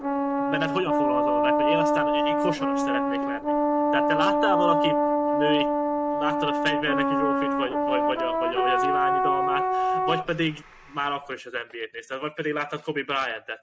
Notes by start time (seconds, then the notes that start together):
0.00 C#4
0.85 D4
2.56 C#4
3.42 D4
6.85 C#4
7.72 D4
8.15 E4
8.55 F#4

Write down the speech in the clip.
benned hogyan fogalmazol meg, hogy én aztán én kosaras szeretnék lenni? Tehát te láttál valakit a női láttad a fegyvernek Zsófit, vagy, vagy, vagy, a, vagy, a, vagy az Iványi dalmát, vagy pedig már akkor is az NBA-t nézted, vagy pedig láttad Kobe Bryant-et.